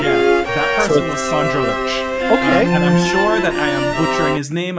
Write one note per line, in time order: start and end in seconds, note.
0.00 0.44 C#4
0.00 0.44 F4
0.00 0.45 G#4
0.00 0.45 F5
0.44 0.87 A#3
0.44 0.87 A#4
0.44 0.89 C#5
0.44 0.87 G5
0.87 2.18 C4
0.87 2.18 G4
0.87 3.53 C5
0.87 2.18 E5
2.19 2.62 C4
2.19 2.61 F4
2.19 2.64 F5
2.61 3.05 F3
2.61 3.94 F4
2.61 3.50 A5
3.05 3.27 F4
3.27 3.49 E4
3.50 3.95 D4
3.50 3.92 D5
3.50 4.37 A#5
3.92 4.37 C4
3.92 4.37 G4
3.92 4.35 E5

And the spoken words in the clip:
yeah, that person it's- was Sondre Lerche. Okay. Um, and I'm sure that I am butchering his name.